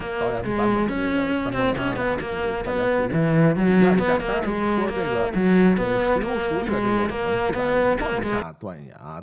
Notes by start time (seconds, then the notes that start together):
0.00 A#3
0.44 G#3
0.88 C#4
1.52 C4
1.77 C#4
1.96 B3
2.20 A#3
2.64 B3
3.12 E3
3.56 F#3
3.98 B3
4.20 A#3
4.44 G#3
4.88 A#3
5.34 F#3
5.77 B3
6.22 A#3
6.68 G#3
7.09 A#3
7.53 B3
8.00 A#3
8.23 G#3